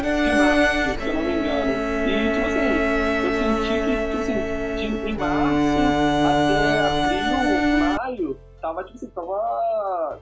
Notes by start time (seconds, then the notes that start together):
0.00 D4 A4 F#5
0.98 A3 C#4 E5
5.16 D3 D4 F#5
7.05 D4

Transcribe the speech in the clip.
de março, se eu não me engano. E, tipo assim, eu senti que, tipo assim, de, em março até abril, maio, tava, tipo assim, tava.